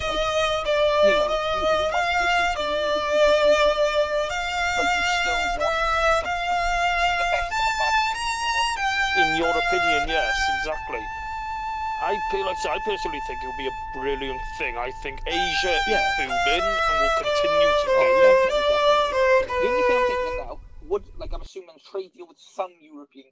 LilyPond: \new Staff \with { instrumentName = "violin" } { \time 4/4 \tempo 4 = 94 dis''4 d''4 dis''4 f''4 | d''2~ d''8. f''4~ f''16~ | f''8. e''4 f''2 a''16~ | a''8. ais''4 g''4 f''4 g''16~ |
g''8. a''2.~ a''16~ | a''1 | g''4. f''8 e''4 d''4 | c''4 d''4 c''8 b'4. | }